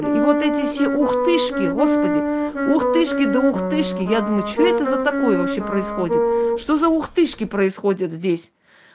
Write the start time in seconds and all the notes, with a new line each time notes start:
0.00 D4
0.74 C#4
0.99 B3
1.49 C#4
1.76 D4
2.54 C#4
2.77 B3
3.04 C#4
3.53 F#3
4.04 G#3
4.55 A#3
4.83 C4
5.06 C#4
5.57 G#3
6.07 A#3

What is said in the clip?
ли. И вот эти все ухтышки, господи, Ухтышки да ухтышки. Я думаю, что это за такое вообще происходит? Что за ухтышки происходят здесь?